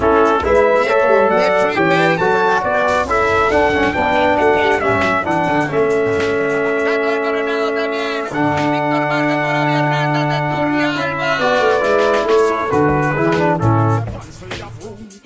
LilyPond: <<
  \new Staff \with { instrumentName = "trumpet" } { \time 4/4 \tempo 4 = 137 a'4 e''2 fis''4 | g''4 a''4 d''4 e''4 | fis''4 g''4 fis''4 e''4 | fis''4 e''2.~ |
e''2. fis''4~ | fis''1~ | fis''4 e''4 d''2 | cis''4 b'2 a'4 | }
  \new Staff \with { instrumentName = "horn" } { \time 4/4 e'4 b'4 cis''4 d''4 | cis''8 b'8 a'4 b'4 a'4~ | a'4 b'4 fis'8 g'8 a'4~ | a'1~ |
a'1~ | a'1~ | a'2 b'2 | a'2 gis'4 e'4 | }
  \new Staff \with { instrumentName = "trombone" } { \time 4/4 cis'4 e'4 a'2 | g'4 fis'2 e'4 | d'8 cis'8 d'2 cis'4 | d'4 cis'2.~ |
cis'2. d'4~ | d'1~ | d'4 e'4 fis'4 e'4~ | e'4 fis'4 e'8 d'8 cis'4 | }
  \new Staff \with { instrumentName = "tuba" } { \time 4/4 a4 gis4 a8 g8 fis4 | e4 fis4 b4 cis'4 | d'4 b4 a4 g8 fis8 | e8 d8 a2.~ |
a2. d4~ | d1 | d'4 cis'4 b8 a8 gis4 | a4 d4 e4 a,4 | }
>>